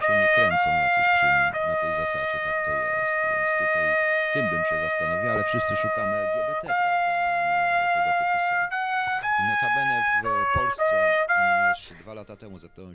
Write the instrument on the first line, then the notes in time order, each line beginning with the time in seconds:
trumpet
0.00 D#5
0.50 F5
1.52 D#5
6.68 F5
8.70 F#5
9.22 G#5
10.23 C#5
10.78 D#5
11.28 F5